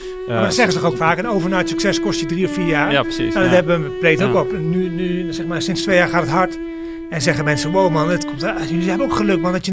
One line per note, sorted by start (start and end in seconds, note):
0.00 1.20 F#4
1.21 2.41 E4
2.41 3.01 D4
3.02 3.60 E4
3.60 4.80 F#4
4.81 7.20 E4
7.20 8.38 D4
8.38 9.58 E4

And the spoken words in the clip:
Eh, maar dat zeggen ze toch ook vaak. Een overnight succes kost je drie of vier jaar. Ja, precies. nou, dat ja. hebben we pleet ook op. Nu, nu, zeg maar, sinds twee jaar gaat het hard. En zeggen mensen, wow man, het komt, ah, jullie hebben ook geluk man, dat je